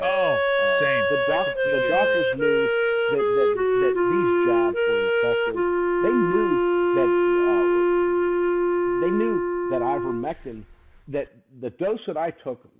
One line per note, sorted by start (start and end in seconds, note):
0.00 1.55 C#5
1.55 2.34 C5
2.38 3.16 A#4
3.16 3.55 G#4
3.55 3.94 F#4
3.94 4.73 F4
4.73 5.52 A#4
5.53 10.27 F4